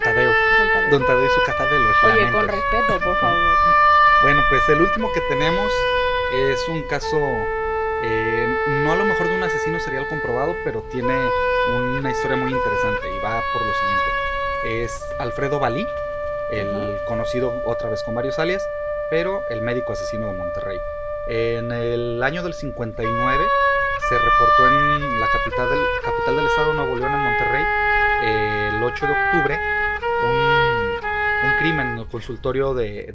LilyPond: \new Staff \with { instrumentName = "oboe" } { \time 4/4 \tempo 4 = 60 a'4 b'8 d''4 cis''8 d''4~ | d''4 b'2 a'4~ | a'2. b'4 | a'8 b'8 cis''2 d''4~ |
d''1~ | d''2. cis''4 | d''4 cis''8 b'8 ais'4 gis'4~ | gis'4 g'8 gis'8 ais'4 gis'4 | }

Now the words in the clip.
Tadeo. Don Tadeo. Don Tadeo y su casa de los lamentos. Oye, con respeto, por favor. Bueno, pues el último que tenemos es un caso, eh, no a lo mejor de un asesino serial comprobado, pero tiene una historia muy interesante y va por lo siguiente. Es Alfredo Balí, el conocido otra vez con varios alias, pero el médico asesino de Monterrey. En el año del 59 se reportó en la capital del, capital del estado de Nuevo León, en Monterrey, el 8 de octubre, un, crimen en el consultorio de,